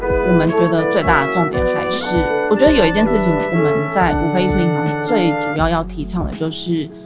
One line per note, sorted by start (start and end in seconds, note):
0.00 0.49 G#3
0.00 0.50 B3
0.00 0.99 E4
0.00 0.48 B4
0.48 1.00 A3
0.48 0.76 A3
0.48 0.73 C#5
0.76 0.99 B3
0.76 1.00 D5
0.99 1.52 A#3
0.99 1.50 C#4
0.99 2.01 F#4
0.99 1.51 E5
1.52 2.02 B3
1.52 2.28 B3
1.52 2.00 D5
2.00 3.52 D4
2.00 2.53 B4
2.00 2.51 F#5
2.28 2.53 A3
2.54 2.77 G3
2.54 2.94 C5
2.54 3.05 A5
2.77 3.02 F#3
2.94 3.53 B4
3.03 3.54 G3
3.03 4.07 E5
3.52 4.05 A3
3.52 4.03 C#4
3.52 5.56 A4
4.04 5.06 D3
4.04 5.56 D4
4.04 5.08 F#5
5.06 5.56 D4
5.06 5.56 F5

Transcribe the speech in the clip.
我们觉得最大的重点还是，我觉得有一件事情我们在无非艺术银行最主要要提倡的就是